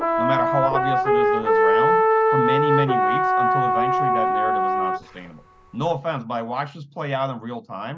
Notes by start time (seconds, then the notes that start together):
0.00 E4
0.74 F#4
1.05 G#4
1.45 A4
2.87 F#4